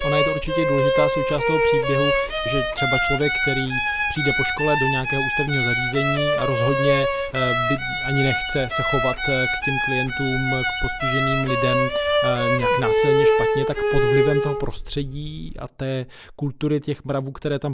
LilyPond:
\new Staff \with { instrumentName = "violin" } { \time 4/4 \tempo 4 = 131 cis''4 c''2 ais'4 | cis''4 dis''4 f''4 fis''4 | gis''4 fis''4 a''4 gis''4 | fis''4 e''8 d''8 cis''2 |
e''4 fis''2 e''4 | fis''4 gis''4 fis''2 | e''4 cis''4 d''4 cis''8 b'8 | a'2 gis'2 | }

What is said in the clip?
Ona je to určitě důležitá součást toho příběhu, že třeba člověk, který přijde po škole do nějakého ústavního zařízení a rozhodně eh, by ani nechce se chovat eh, k těm klientům, k postiženým lidem nějak násilně špatně, tak pod vlivem toho prostředí a té kultury těch mravů, které tam